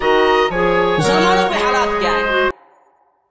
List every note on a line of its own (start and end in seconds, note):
0.00 0.49 D#3
0.00 0.50 F#4
0.00 0.50 D#5
0.00 0.50 A#5
0.49 0.99 F3
0.49 1.01 G#4
0.49 2.01 C#5
0.49 0.99 G#5
0.99 1.49 F#3
0.99 1.51 A#4
0.99 1.49 F#5
1.49 2.50 G#3
1.49 2.29 G#4
1.49 2.50 D#5
2.02 2.51 C5
2.29 2.51 F#4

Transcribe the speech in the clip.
مسلمانوں پہ حالات کیا ہیں؟